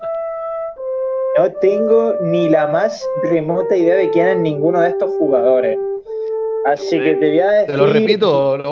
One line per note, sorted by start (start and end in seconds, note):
0.00 0.75 E5
0.76 1.51 C5
1.53 3.00 D5
3.00 3.38 C5
3.41 3.78 A#4
3.78 4.52 A4
4.52 6.02 G4
6.05 6.77 A4
6.77 7.52 G4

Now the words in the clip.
No tengo ni la más remota idea de quién es ninguno de estos jugadores. Así que te voy a decir. ¿Te lo repito o no?